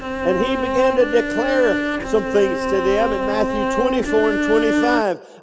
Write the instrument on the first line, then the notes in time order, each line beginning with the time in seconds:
cello
0.00 C4
1.00 D4
2.03 C4
4.05 D4